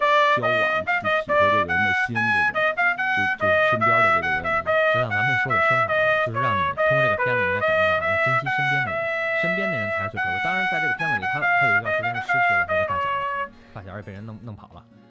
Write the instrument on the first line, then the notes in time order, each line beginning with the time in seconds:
trumpet
0.00 D5
0.41 D#5
0.86 F5
1.03 D#5
1.28 D5
1.68 F#5
2.14 G#5
2.54 D#5
2.76 F5
2.97 F#5
3.40 D#5
3.80 E5
4.22 F#5
4.43 E5
4.65 D#5
5.09 F#5
5.49 E5
5.88 D#5
6.34 C#5
6.76 D#5
7.18 B4
7.60 D#5
8.01 E5
8.45 F#5
8.86 E5
10.16 F#5
10.98 G#5
11.21 F#5
11.41 F5
11.84 D#5
12.02 F5
12.14 F#5
12.27 F5
12.68 D#5
12.88 C#5